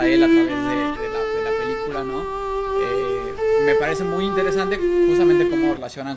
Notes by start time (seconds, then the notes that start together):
0.00 E4
0.48 D4
0.96 A4
1.92 G4
3.37 A4
3.86 G4
4.78 F4
5.50 E4